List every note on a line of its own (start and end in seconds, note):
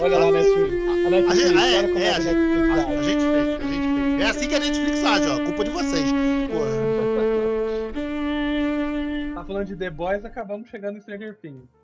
0.00 0.68 G4
0.68 2.13 F4
2.16 2.86 E4
2.86 3.58 D4
3.60 4.33 C#4
4.33 5.78 D4
5.78 6.49 C#4
6.49 7.94 A3
7.94 9.38 D4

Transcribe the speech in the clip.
Olha lá a Netflix. A- Netflix, a gente- é, olha como é, é, a Netflix A, a gente fez, a gente fez. É assim que a Netflix age, ó. Culpa de vocês. Pô, Tá falando de The Boys, acabamos chegando em Stranger Things.